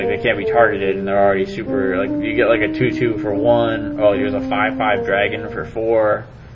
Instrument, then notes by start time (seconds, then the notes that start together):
tuba
0.00 A#3
0.40 A3
0.79 G3
1.66 C4
2.05 D4
2.45 D#4
3.28 D4
4.13 C4
4.90 A#3